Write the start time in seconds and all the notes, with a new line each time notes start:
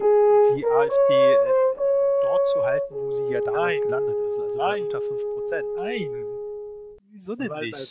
0.00 G#4
0.62 A#4
0.88 C#5
1.46 C5
1.77 C#5
2.91 G#4